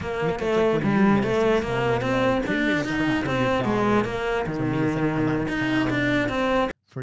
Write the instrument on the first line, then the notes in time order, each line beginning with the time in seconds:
cello
0.01 A#3
0.39 A3
0.83 G3
1.23 A3
1.62 A#3
2.01 C4
2.46 D4
2.84 D#4
3.26 C4
3.64 G#3
4.04 A#3
4.46 D#3
5.48 D#4
5.90 D4
6.28 C4